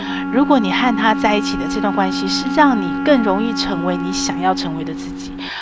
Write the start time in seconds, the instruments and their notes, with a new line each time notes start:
0.00 cello F#3, clarinet C#4, trumpet A#4 F#5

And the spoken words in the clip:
如果你和他在一起的这段关系是让你更容易成为你想要成为的自己。